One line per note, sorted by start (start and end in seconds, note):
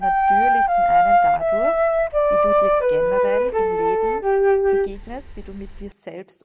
0.00 0.67 G5
0.67 1.38 F5
1.39 2.09 E5
2.12 2.80 D5
2.80 3.51 B4
3.52 4.21 A4
4.21 4.92 G4